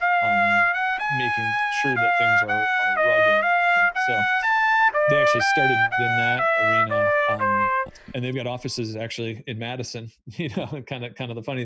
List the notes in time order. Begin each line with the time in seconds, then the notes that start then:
0.00 F5
0.74 F#5
0.99 G#5
1.95 F5
2.48 F#5
2.96 D#5
3.42 F5
3.94 F#5
4.42 A5
4.93 D5
5.39 G5
5.91 F#5
6.38 E5
6.89 D5
7.39 C5